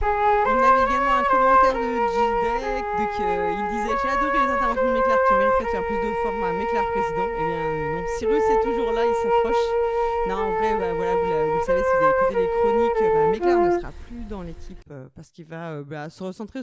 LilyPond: \new Staff \with { instrumentName = "flute" } { \time 4/4 \tempo 4 = 139 gis'4 c''4 cis''4 c''4 | ais'2 gis'2~ | gis'4 cis''2 c''4~ | c''4 ais'2.~ |
ais'2. a'4 | ais'1 | a'4 ais'2 c''4~ | c''8 ais'4. a'4 f'4 | }